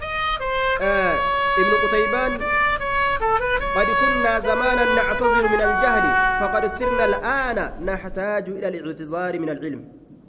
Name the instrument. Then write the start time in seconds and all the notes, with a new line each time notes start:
oboe
0.00 D#5
0.39 C5
0.80 C#5
2.39 D5
2.79 C#5
3.20 A4
3.39 B4
3.59 C#5
4.43 B4
5.22 A#4
5.42 G#4
5.62 F#4
6.80 B4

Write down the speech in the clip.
ابن قتيبان قد كنا زمانا نعتذر من الجهل فقد صرنا الآن نحتاج إلى الاعتذار من العلم.